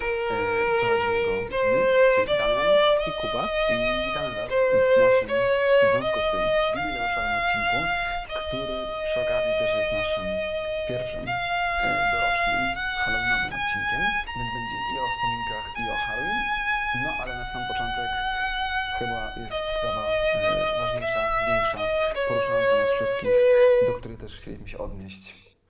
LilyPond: \new Staff \with { instrumentName = "violin" } { \time 4/4 \tempo 4 = 80 ais'2 c''4 d''4 | dis''2 c''4 cis''4 | dis''4 f''2 dis''4~ | dis''2. f''4~ |
f''4 fis''4 gis''4 ais''4~ | ais''4 gis''2 fis''4~ | fis''2 dis''2 | e''4 dis''8 cis''4. b'4 | }